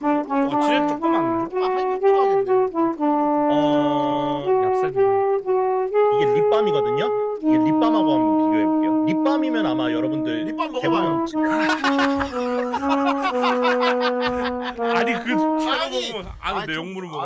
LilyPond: \new Staff \with { instrumentName = "saxophone" } { \time 4/4 \tempo 4 = 122 d'8 cis'8 d'4 e'4 fis'4 | g'4 fis'8 e'8 d'2~ | d'4 fis'4 g'4 fis'4 | gis'2. dis'4~ |
dis'1~ | dis'2 e'4 dis'4 | cis'4 b4 cis'4 b4~ | b2 ais4 dis'4 | }